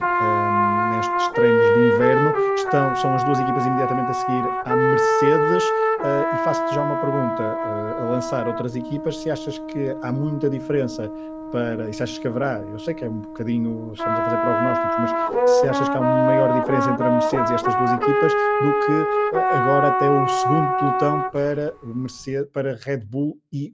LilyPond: \new Staff \with { instrumentName = "trombone" } { \time 4/4 \tempo 4 = 90 f'2 ais'4 a'8 g'8 | fis'2. a'4~ | a'4 e'2.~ | e'4 dis'2.~ |
dis'1~ | dis'4 e'2 b8 cis'8 | dis'4 cis'8 dis'8 e'8 fis'8 gis'4~ | gis'4 fis'2. | }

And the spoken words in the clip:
ehm, nestes treinos de inverno. Estão, são as duas equipas imediatamente a seguir à Mercedes. Uh, e faço-te já uma pergunta uh, a lançar outras equipas: se achas que há muita diferença para, e se achas que haverá, eu sei que é um bocadinho, estamos a fazer prognósticos, mas se achas que há uma maior diferença entre a Mercedes e estas duas equipas do que eh, agora até o segundo pelotão para Mercedes, para Red Bull e